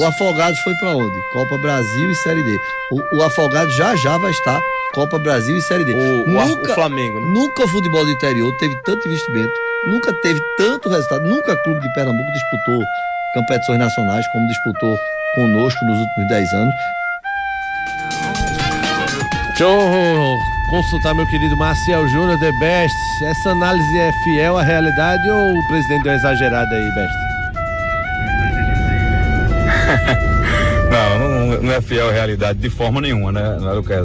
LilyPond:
\new Staff \with { instrumentName = "trumpet" } { \time 4/4 \tempo 4 = 61 f''4 c''2 d''4 | c''4 d''2 c''4~ | c''4 ais'2 d''4 | e''4 f''2 dis''4 |
f''4. g''2 gis''8~ | gis''8 a''2.~ a''8~ | a''4 g''4 a''8 g''8 fis''4 | e''8 fis''16 g''16 fis''4 e''4 d''4 | }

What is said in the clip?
O Afogados foi para onde? Copa Brasil e Série D. O, o Afogados já já vai estar Copa Brasil e Série D. O, o, o Flamengo, né? Nunca o futebol do interior teve tanto investimento, nunca teve tanto resultado, nunca o clube de Pernambuco disputou competições nacionais como disputou conosco nos últimos 10 anos. Deixa eu consultar meu querido Marcial Júnior, The Best. Essa análise é fiel à realidade ou o presidente deu uma exagerada aí, Best? não, não, não, é fiel à realidade de forma nenhuma, né, Luquez?